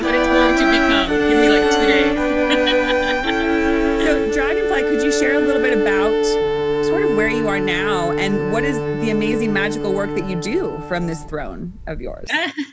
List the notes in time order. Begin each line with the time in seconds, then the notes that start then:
0.00 B3 E4 D5 G5
0.54 C#4 E5
1.06 D4 A4 F#5
1.63 C#4
2.15 B3 B4 G5
3.22 C#4 E4 A4
4.28 D4 F#5
6.41 D3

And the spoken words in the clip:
what it's going to become. Give me like two days. so, Dragonfly, could you share a little bit about sort of where you are now and what is the amazing magical work that you do from this throne of yours?